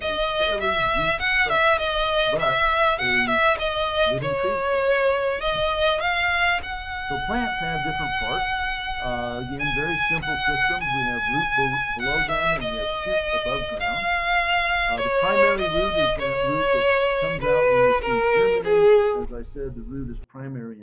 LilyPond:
\new Staff \with { instrumentName = "violin" } { \time 4/4 \tempo 4 = 100 dis''4 e''4 fis''8 e''8 dis''4 | e''4 fis''8 e''8 dis''4 cis''4~ | cis''4 dis''4 f''4 fis''4~ | fis''1 |
gis''4 fis''4 gis''2 | fis''8 e''8 dis''2 f''4~ | f''4 cis''4 dis''4 cis''4~ | cis''4 b'4 ais'4 gis'4 | }